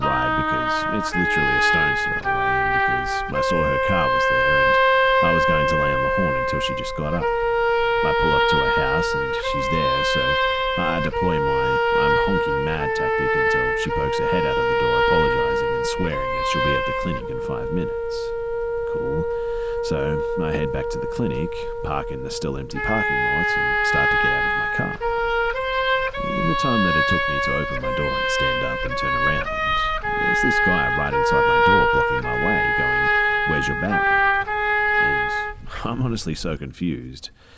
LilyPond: \new Staff \with { instrumentName = "oboe" } { \time 4/4 \tempo 4 = 54 dis'4 gis'4 g'4 c''4~ | c''2~ c''8 ais'4.~ | ais'8 c''4. ais'4. a'8~ | a'8 ais'2 c''4 ais'8~ |
ais'1~ | ais'8 gis'2 ais'8 c''8 cis''8~ | cis''4 c''4 cis''8 dis''8 gis'4 | ais'4 gis'4. g'8 gis'4 | }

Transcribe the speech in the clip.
ride because it's literally a stone's throw away and because I saw her car was there and I was going to lay on the horn until she just got up. I pull up to her house and she's there, so I deploy my I'm honking mad tactic until she pokes her head out of the door, apologizing and swearing that she'll be at the clinic in five minutes. Cool. So I head back to the clinic, park in the still empty parking lot, and start to get out of my car. In the time that it took me to open my door and stand up and turn around, there's this guy right inside my door blocking my way, going, Where's your bag? And I'm honestly so confused.